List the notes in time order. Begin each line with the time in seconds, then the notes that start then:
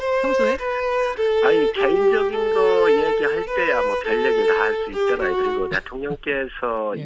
0.00 C5
0.58 B4
1.16 A4
1.75 G4
2.32 A4
3.47 B4
4.04 A4
4.92 G4
5.19 F#4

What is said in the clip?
평소에? 아니 개인적인 거 얘기할 때야 뭐 별 얘기를 다 할 수 있잖아요. 그리고 대통령께서 네.